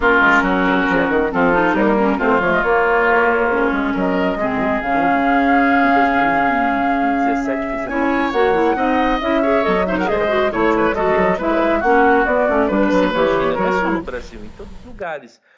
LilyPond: <<
  \new Staff \with { instrumentName = "flute" } { \time 4/4 \tempo 4 = 137 ais'2. a'4 | ais'4 c''8 cis''16 dis''16 cis''2~ | cis''4 dis''2 f''4~ | f''1~ |
f''4 e''4 gis''4 fis''4~ | fis''4 e''4 dis''8 e''16 fis''16 dis''4 | cis''4 dis''4 e''4 fis''4 | d''4 b'4 cis''2 | }
  \new Staff \with { instrumentName = "oboe" } { \time 4/4 f'4 fis'2 f'4 | ais4 f'2.~ | f'4 ais'4 gis'2~ | gis'1~ |
gis'2 cis''2 | dis''4. cis''4 c''16 ais'16 c''4 | cis''8 b'8 a'4 b'4 fis'4~ | fis'4 b'2 ais'4 | }
  \new Staff \with { instrumentName = "clarinet" } { \time 4/4 cis'2. c'8 dis'8~ | dis'8 cis'8 c'8 a8 ais2 | cis'2 c'4 cis'4~ | cis'1~ |
cis'2 e'4 fis'8 e'8 | dis'4 e'8 gis'8 a'8 dis'8 gis'8 fis'8 | e'4 fis'4 e'4 cis'4 | b8 cis'8 d'4 g'4 fis'8 e'8 | }
  \new Staff \with { instrumentName = "bassoon" } { \time 4/4 ais8 gis8 fis4 f8 dis8 f4 | g4 a8 f8 ais2~ | ais8 gis8 fis4 gis4 cis4~ | cis1~ |
cis2 cis'4 ais4 | c'4 cis'4 fis4 gis4 | a4 gis8 fis8 gis4 ais4 | b8 a8 g8 fis8 e4 fis4 | }
>>